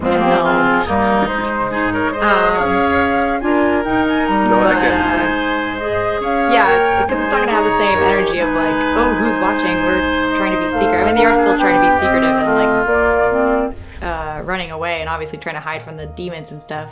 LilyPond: <<
  \new Staff \with { instrumentName = "flute" } { \time 4/4 \tempo 4 = 140 f'8 g'8 gis'4 ais'4 c''4~ | c''8 cis''8 dis''4 f''2 | gis''4 g''8 gis''8 ais''4 gis''4~ | gis''4. dis''4 f''4 g''8~ |
g''8 gis''4 ais''4. gis''4~ | gis''1 | dis''4 f''2 g''4 | dis''2 d''2 | }
  \new Staff \with { instrumentName = "oboe" } { \time 4/4 c'4 f'4 dis'2 | gis'8 ais'8 c''4 cis''2 | ais'2. c''4~ | c''2~ c''8 cis''4.~ |
cis''8 c''4 cis''2 b'8~ | b'4. c''2~ c''8~ | c''2 ais'8 gis'8 g'4~ | g'4 f'2. | }
  \new Staff \with { instrumentName = "clarinet" } { \time 4/4 gis8 ais8 c'4 ais4 gis4 | dis'4 gis'2. | f'4 dis'2.~ | dis'4. gis'2 ais'8~ |
ais'8 dis'8 gis'4. g'4 dis'8~ | dis'1~ | dis'2 d'2 | c'2 ais4 c'4 | }
  \new Staff \with { instrumentName = "bassoon" } { \time 4/4 f2 g4 gis4~ | gis2 cis'2 | d'4 dis'4 g4 gis4~ | gis2~ gis8 cis'4 ais8~ |
ais8 gis4 dis'4 dis4 gis8~ | gis1~ | gis4 a4 ais4 b4 | c'4 a4 ais2 | }
>>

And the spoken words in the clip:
You know, um. no, but, I get what uh, you mean. Yeah, it's because it's not gonna have the same energy of like, oh, who's watching? We're trying to be secret. I mean, they are still trying to be secretive and like uh, running away and obviously trying to hide from the demons and stuff.